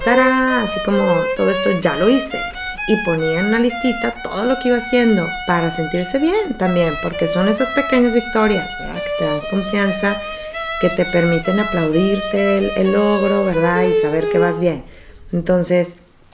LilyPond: \new Staff \with { instrumentName = "violin" } { \time 4/4 \tempo 4 = 131 c''4 dis''4 c''4 cis''4 | dis''4 f''8 fis''8 gis''4 fis''4 | f''4 fis''2.~ | fis''2~ fis''8 e''4 d''8~ |
d''8 e''4 fis''2 d''8~ | d''8 dis''2~ dis''8 e''4 | fis''4 e''4 dis''4 e''8 dis''8 | cis''4. b'8 a'4 gis'4 | }